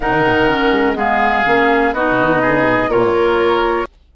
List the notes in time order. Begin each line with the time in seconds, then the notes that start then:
0.00 D#3 D#4 A#4 F#5
0.48 C#4
0.95 G#3 B3 G#4 F5
1.45 A#3 C#4
1.93 B3 D#4 F#4 D#5
2.41 G#4
2.88 A#3 F4 A#4 C#5